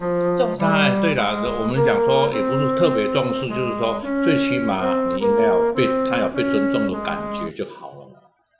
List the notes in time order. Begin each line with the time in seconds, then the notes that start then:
0.00 F3
0.58 G3
1.15 G#3
1.75 A#3
2.31 C4
3.49 G#3
4.01 C#4
4.79 C4
5.19 A#3
5.74 C4
6.33 C#4
6.91 G#3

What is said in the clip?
重视当然。对了，我们讲说也不是特别重视，就是说最起码你应该有被他有被尊重的感觉就好了嘛。